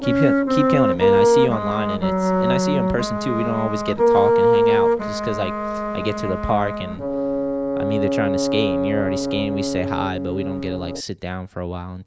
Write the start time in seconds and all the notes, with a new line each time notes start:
0.00 C#4
0.45 C4
0.98 A#3
1.48 G#3
2.00 F#3
2.96 G#3
3.97 A#3
4.98 G#3
6.97 C#3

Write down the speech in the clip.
Keep keep killing it, man. I see you online, and it's and I see you in person too. We don't always get to talk and hang out just because like I get to the park and I'm either trying to skate and you're already skating. We say hi, but we don't get to like sit down for a while and